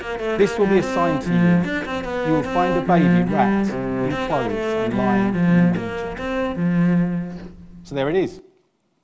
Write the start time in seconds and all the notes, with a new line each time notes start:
0.00 A#3
0.19 A3
0.41 A#3
0.61 G3
0.81 C4
1.25 F3
1.64 D4
1.85 C4
2.04 B3
2.44 C4
2.86 F3
3.27 G3
3.70 C3
4.11 C4
4.30 A#3
4.50 A3
4.92 G3
5.33 F3
5.76 A#3
6.17 C4
6.55 F3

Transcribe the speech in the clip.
This will be a sign to you. You will find a baby wrapped in clothes and lying in a manger. So there it is.